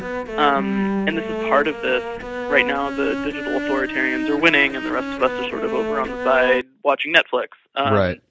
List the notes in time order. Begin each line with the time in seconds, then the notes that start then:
0.00 B3
0.26 A3
0.55 G3
1.11 A3
1.65 A#3
2.21 B3
2.75 C#4
3.31 D4
3.85 D#4
4.41 E4
4.70 D#4
4.93 C#4
5.22 B3
5.49 A3
6.07 B3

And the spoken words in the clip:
Um, and this is part of this. Right now the digital authoritarians are winning and the rest of us are sort of over on the side watching netflix um, right.